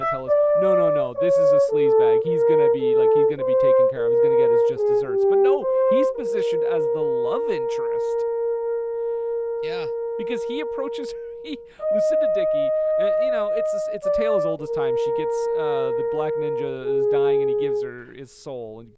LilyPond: \new Staff \with { instrumentName = "horn" } { \time 4/4 \tempo 4 = 107 e''8 d''4. cis''4 a'4 | ais'4 a'4 c''4 ais'4~ | ais'8 gis'8 g'4 c''4 ais'4~ | ais'1~ |
ais'1~ | ais'4 dis''2.~ | dis''4 d''4 ais'2~ | ais'2 gis'2 | }